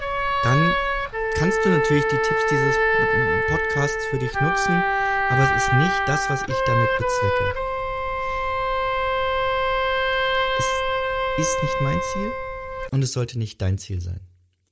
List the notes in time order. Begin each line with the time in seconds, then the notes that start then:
0.00 C#5
1.12 A4
4.33 G4
6.48 C5
7.00 B4
7.54 C5